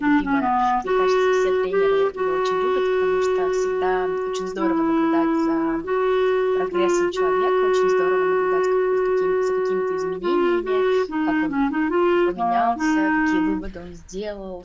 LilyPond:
\new Staff \with { instrumentName = "clarinet" } { \time 4/4 \tempo 4 = 141 d'8 cis'8 b4 fis'2 | g'4 fis'2.~ | fis'2~ fis'8. e'4~ e'16~ | e'4.~ e'16 fis'2 f'16~ |
f'8. fis'2.~ fis'16~ | fis'1 | f'4 fis'4 dis'4 cis'8 dis'8 | f'4 ais4 dis'2 | }